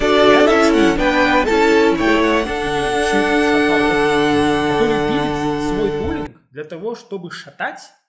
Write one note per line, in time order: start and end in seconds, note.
0.00 0.48 D4
0.00 0.50 F#4
0.00 0.98 A4
0.00 0.46 D5
0.46 0.97 C#4
0.46 0.96 E4
0.46 0.71 E5
0.73 0.97 F#5
0.96 1.46 B3
0.96 1.45 D4
0.96 1.45 B4
0.96 1.45 G5
1.45 1.99 C#4
1.45 2.44 E4
1.45 1.94 A4
1.45 1.94 A5
1.96 2.46 A3
1.96 2.46 C#5
1.96 2.21 G5
2.21 6.27 F#5
2.44 6.25 D4
2.44 3.92 D4
2.44 6.27 A4
3.92 6.25 D3